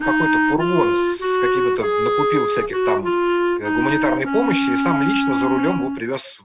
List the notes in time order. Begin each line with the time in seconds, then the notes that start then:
0.00 D#4
0.57 F4
1.19 F#4
1.79 G#4
2.70 F#4
3.02 F4
3.61 D#4
4.21 C#4